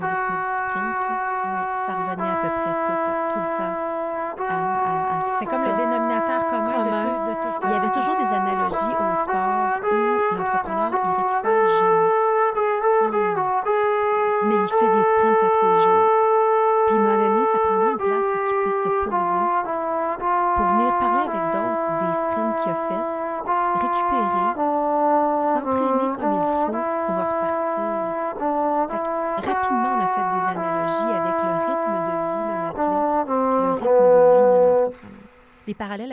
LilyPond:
\new Staff \with { instrumentName = "trombone" } { \time 4/4 \tempo 4 = 55 fis'2 e'2 | fis'4 e'2 fis'4 | e'8 fis'8 gis'8 fis'16 e'16 fis'8 a'4 gis'16 a'16 | gis'16 fis'16 gis'4 a'2~ a'8~ |
a'8 g'4 f'8 e'8 f'4 e'8~ | e'4. f'4 d'4 c'8 | d'8 e'4. d'8 e'8 fis'4 | e'2 d'8 c'8 b4 | }